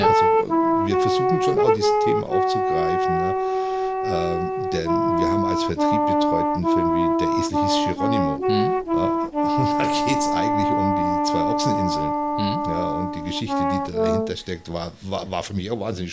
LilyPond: \new Staff \with { instrumentName = "saxophone" } { \time 4/4 \tempo 4 = 134 a'4 e'4 fis'4. gis'16 a'16 | gis'4 fis'2.~ | fis'2~ fis'8. e'4~ e'16~ | e'8. d'2 e'4~ e'16~ |
e'8. d'4 cis'4 fis'4 e'16~ | e'8. d'2.~ d'16~ | d'1~ | d'2 cis'4 a4 | }